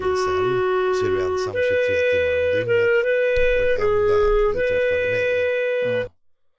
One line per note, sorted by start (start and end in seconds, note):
0.00 1.52 F#4
1.52 2.66 B4
2.66 3.03 A#4
3.03 3.78 B4
3.78 4.54 G#4
4.54 6.06 B4